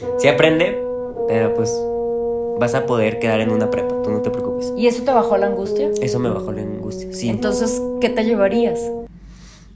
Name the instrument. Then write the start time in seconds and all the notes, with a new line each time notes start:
tuba
0.01 B3
1.15 A#3
3.41 B3
5.09 A#3
5.63 G#3
6.24 F#3
7.37 B3
8.50 A#3